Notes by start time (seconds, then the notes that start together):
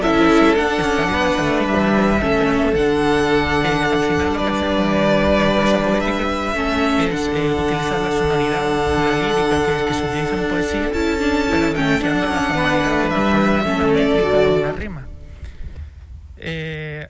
0.00 C#4 E4 A4 E5
0.55 D4 F#5
0.80 C#4
1.10 B3 B4
1.38 A3
1.66 G3 E5
2.19 A3 C#4 A4
2.74 D3 D4 F#5
4.36 G3 B4 D5
6.00 E5
6.53 A3 C#4 A4
7.11 D3 D4 F#5
10.37 D4
10.92 C#4 E4 A5
11.19 D4
11.48 E4
11.75 A3 C#4 G5
12.00 D4 F#5
12.28 C#4
12.53 B3 B4
12.85 A3
13.09 G3 E5
13.64 A3 C#4 A4
13.94 D5
14.21 D3 F#4